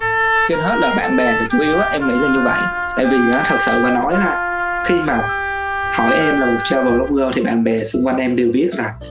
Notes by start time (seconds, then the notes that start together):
0.00 A4
0.50 A#4
1.01 A4
1.49 G4
1.99 F4
3.03 G4
4.10 F4
5.07 G4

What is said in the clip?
trên hết là bạn bè là chủ yếu á em nghĩ là như vậy. Tại vì á, thật sự mà nói là khi mà hỏi em là một travel blogger thì bạn bè xung quanh em đều biết là